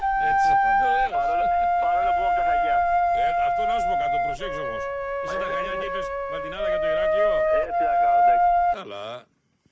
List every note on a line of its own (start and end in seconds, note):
0.00 1.09 G5
1.11 4.38 F5
4.38 6.56 C#5
6.56 7.65 D#5
7.66 8.74 F5